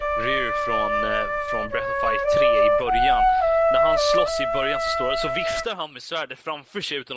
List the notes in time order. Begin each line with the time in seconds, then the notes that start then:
0.00 D5
1.70 C#5
2.24 D5
2.84 F#5
3.41 E5
3.96 D5
4.25 E5